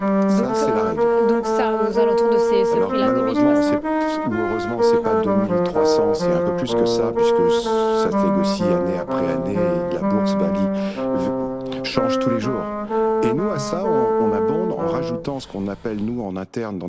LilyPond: \new Staff \with { instrumentName = "bassoon" } { \time 4/4 \tempo 4 = 126 g4 a4 ais4 a4 | ais2 c'4 d'4 | dis'4 f'4 ais8 a8 g8 f8 | dis4 f4 ais,4 ais4 |
a4 g4 f4 c4 | f4 g2 c4~ | c4 c'4 gis4 a4 | gis4 a2 e4 | }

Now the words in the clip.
Ça, c'est la règle. Donc ça, aux alentours de ces, ce prix-là, malheureusement, ou heureusement, c'est pas 2300, c'est un peu plus que ça, puisque ça se négocie année après année et la bourse change tous les jours. Et nous, à ça, on, abonde en rajoutant ce qu'on appelle, nous, en interne, dans